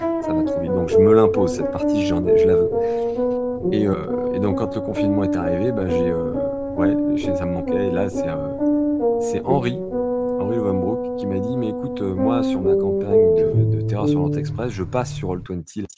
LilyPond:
\new Staff \with { instrumentName = "tuba" } { \time 4/4 \tempo 4 = 133 e'8 dis'8 cis'8 b8 a4 b8 cis'8 | d'4 a4 ais4 b4 | fis4 b4 cis'4 d'4 | cis'4 b4 cis'4 d'4 |
cis'4 b4 cis'4 d'4 | ais4 fis4 b2~ | b2. c'4 | g4 a4 a,4 d4 | }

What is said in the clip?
ça va trop vite. Donc, je me l'impose, cette partie, j'en ai, je la veux. Et, euh, et, donc, quand le confinement est arrivé, bah, j'ai, euh, ouais, ça me manquait. Et là, c'est, c'est Henri, Henri Levenbrook, qui m'a dit Mais écoute, moi, sur ma campagne de, de Terreur sur l'Antre Express, je passe sur All20